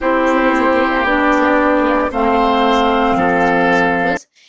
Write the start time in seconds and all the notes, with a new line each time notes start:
0.00 C4 E4 G4 C5
1.04 B3 D4 D5
2.11 A3 C4 C5 F5
3.15 F3 A4